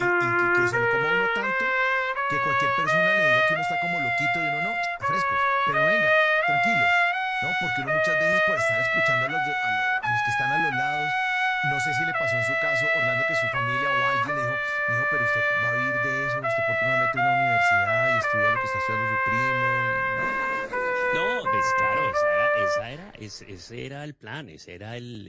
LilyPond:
\new Staff \with { instrumentName = "trumpet" } { \time 4/4 \tempo 4 = 84 f'4 ais'4 c''4 cis''4 | dis''4 f''2 cis''4 | dis''4 f''4 fis''4 dis''4 | e''4 fis''4 gis''4 fis''4~ |
fis''4 e''2 cis''4 | d''2. e''4 | f''4 e''8 d''8 c''2~ | c''4 b'4 c''4 d''4 | }